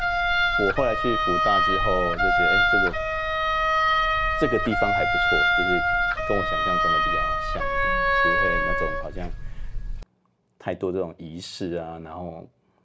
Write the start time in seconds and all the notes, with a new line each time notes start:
0.00 F5
0.75 D#5
2.17 F5
2.92 D#5
4.70 F5
6.16 D#5
7.58 C#5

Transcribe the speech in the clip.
我后来去福大之后，就觉得哎，这个这个地方还不错，就是跟我想象中的比较像一点，不会那种好像太多这种仪式啊，然后